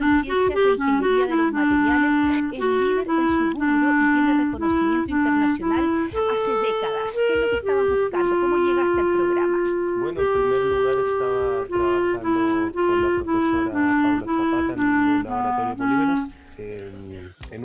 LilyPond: \new Staff \with { instrumentName = "clarinet" } { \time 4/4 \tempo 4 = 118 d'8 fis'8 g'8 cis'8 fis'8 e'8 d'4~ | d'4 fis'4 e'4 d'4~ | d'4 e'4 d'4 e'4 | a'2 ais'4 g'4 |
f'1 | g'2. f'4 | e'4 f'4 e'4 d'4 | e'4 d'4 b4 cis'4 | }